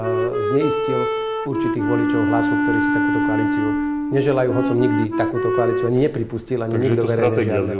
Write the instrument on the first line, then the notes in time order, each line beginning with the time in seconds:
clarinet
0.00 F#4
0.30 G#4
0.58 A4
1.50 E4
1.76 D4
4.46 C#4
4.75 D4
5.08 E4
5.31 F#4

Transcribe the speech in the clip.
zneistil určitých voličov hlasu, ktorí si takúto koalíciu neželajú, hocom nikdy takúto koalíciu ani nepripustil, ani Takže nikto verejne žiadne.